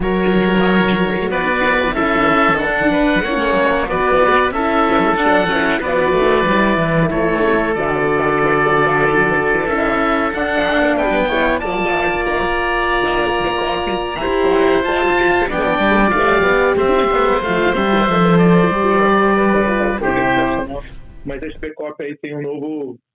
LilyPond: <<
  \new Staff \with { instrumentName = "oboe" } { \time 4/4 \tempo 4 = 93 cis''2 d''4 e''4 | fis''2 d''4 e''4 | fis''4 d''2 cis''4 | d''2. e''4 |
fis''4 g''4 a''4 ais''4~ | ais''2. a''4 | g''4 f''4 e''4 f''8 e''8~ | e''8 d''2~ d''8 c''4 | }
  \new Staff \with { instrumentName = "oboe" } { \time 4/4 ais'2 b'4 a'4~ | a'8 b'8 cis''4 b'4 a'4~ | a'4 b'2 a'4~ | a'1~ |
a'4 b'8 cis''8 d''2~ | d''2 c''2 | d''2 c''2~ | c''2 b'4 g'4 | }
  \new Staff \with { instrumentName = "horn" } { \time 4/4 fis'2. e'4 | d'4 cis'4 fis'4 e'4 | d'8 e'8 fis'4 e'2 | fis'2. e'4 |
d'4. e'8 f'2~ | f'2 g'4 f'4 | d'4 g'2 f'8 g'8 | a'4 g'4. f'8 e'4 | }
  \new Staff \with { instrumentName = "cello" } { \time 4/4 fis2 b4 cis'4 | d'4 ais4 b4 cis'4 | d'8 cis'8 b8 a8 g8 e8 a4 | d2. cis'4 |
d'4 b4 ais2~ | ais2 e'4 f'4 | b8 g8 a8 b8 c'8 b8 a8 g8 | f4 g2 c4 | }
>>